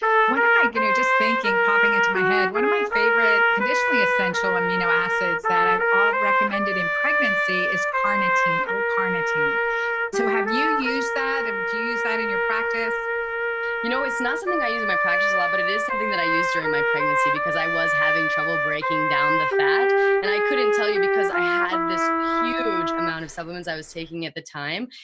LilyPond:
\new Staff \with { instrumentName = "trumpet" } { \time 4/4 \tempo 4 = 83 a'8 ais'8 c''4 ais'4 fis'8 gis'8 | ais'4 b'4 ais'4. a'8 | ais'8 c''8 d''2 c''4 | ais'2 g'8 a'8 ais'4~ |
ais'1 | d''2 c''4 ais'8 c''8 | d''2 c''4 g'4 | gis'4 g'8 f'8 e'2 | }